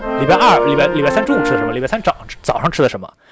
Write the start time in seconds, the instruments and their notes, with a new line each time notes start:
0.00 bassoon A3, clarinet C4, oboe C5, flute D#5
0.25 bassoon A#3, clarinet D4, flute D5
0.40 clarinet D#4
0.49 clarinet F4, oboe A#4
0.76 bassoon F3, flute C5
1.01 clarinet C4, oboe A4
1.24 bassoon A#2, clarinet D4, oboe F4, flute A#4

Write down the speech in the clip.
礼拜二、礼拜礼拜三中午吃的什么？礼拜三早上早上吃的什么？